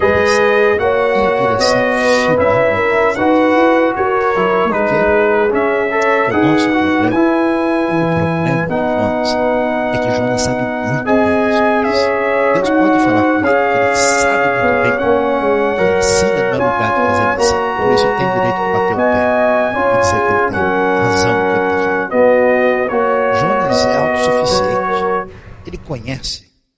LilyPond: <<
  \new Staff \with { instrumentName = "trumpet" } { \time 4/4 \tempo 4 = 76 dis''4 fis''4 dis''4 e''4 | fis''4 cis''4 b'4 e''4 | fis''4 gis''2 fis''4~ | fis''2 gis''4 e''4 |
fis''4 f''2 fis''4~ | fis''4 gis''4 ais''2 | gis''2 fis''2 | dis''4 cis''4 dis''4 cis''4 | }
  \new Staff \with { instrumentName = "horn" } { \time 4/4 b'4 cis''4. b'4 ais'8 | b'4 ais'4 gis'4. cis''8 | b'1~ | b'2 dis''4 cis''4~ |
cis''8 c''8 cis''2.~ | cis''2~ cis''8 b'8 cis''8 ais'8 | dis''4 cis''8 gis'8 ais'2 | fis'4 cis''4. b'4 ais'8 | }
  \new Staff \with { instrumentName = "trombone" } { \time 4/4 gis'4 fis'2 e'4 | fis'4. e'8 dis'4 cis'8 a'8 | gis'8 fis'8 e'2 dis'4~ | dis'2 gis'2 |
fis'4 gis'2 cis'4 | ais'4 f'4 fis'2~ | fis'4 f'4 cis'2 | b4 fis'2. | }
  \new Staff \with { instrumentName = "tuba" } { \time 4/4 gis4 ais4 b4 cis'4 | dis'8 e'8 fis'8 fis8 gis4 cis'4 | dis'4 e'4 e4 b4~ | b2 c'4 cis'4 |
dis'4 cis'4. b8 ais8 gis8 | fis4 cis'8 b8 ais8 gis8 fis4 | b4 cis'4 fis2 | b4 ais4 b4 fis4 | }
>>